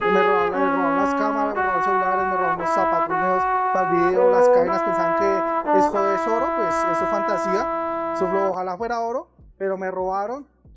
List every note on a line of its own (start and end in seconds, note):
0.00 0.52 G#4
0.53 1.55 C#4
1.55 2.58 F#4
2.59 3.10 E4
3.10 4.13 F#4
4.14 4.66 B3
4.66 5.65 E4
5.65 5.91 D4
5.94 8.53 E4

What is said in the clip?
Me robaron, le robaron las cámaras, me robaron celulares, me robaron unos zapatos nuevos para el video, las cadenas. Pensaban que esto es oro, pues eso es fantasía. Eso ojalá fuera oro, pero me robaron.